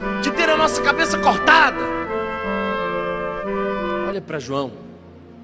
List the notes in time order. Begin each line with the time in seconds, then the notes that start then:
0.00 G3 G4 B4 D5
0.32 A3 C5
0.69 B3 D5
1.05 G3
1.37 C4 E5
1.71 B3 E4
2.04 A3 A4 C5
2.43 G3
2.75 F3 D5
3.42 G3 G4 B4
3.77 F4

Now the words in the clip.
de ter a nossa cabeça cortada. Olha para João